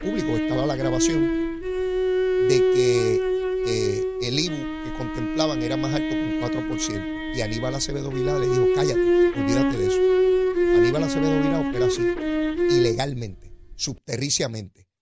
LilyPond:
\new Staff \with { instrumentName = "viola" } { \time 4/4 \tempo 4 = 148 dis'2 e'2 | fis'1~ | fis'2. dis'4~ | dis'1~ |
dis'1 | fis'2 f'4 cis'4 | fis'2 f'4 cis'4~ | cis'4 fis'8 f'8 dis'4 f'4 | }